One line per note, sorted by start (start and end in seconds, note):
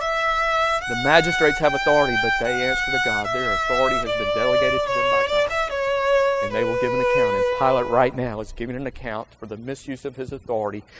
0.00 0.81 E5
0.81 1.62 F#5
1.63 2.44 G5
2.44 3.24 F#5
3.24 4.05 E5
4.05 4.86 D5
4.86 5.27 C#5
5.27 5.47 D5
5.49 5.69 E5
5.69 6.50 C#5
6.50 8.12 B4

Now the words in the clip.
The magistrates have authority, but they answer to God. Their authority has been delegated to them by God and they will give an account. And Pilate, right now, is giving an account for the misuse of his authority